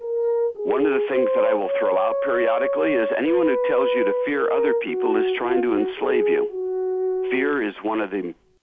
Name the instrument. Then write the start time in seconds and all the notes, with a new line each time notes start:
horn
0.00 A#4
0.55 G#4
1.09 C5
1.60 C#5
3.23 B4
4.32 A#4
4.85 F#4
5.40 F4
5.66 F#4
5.97 G#4
6.49 F#4